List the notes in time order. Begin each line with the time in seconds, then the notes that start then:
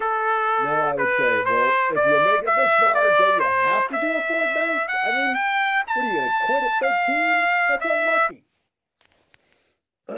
0.00 A4
0.97 B4
1.45 C5
1.95 D5
2.46 E5
2.94 D5
3.39 C5
3.92 E5
4.88 F#5
5.35 G5
5.87 A5
6.82 F5
7.80 E5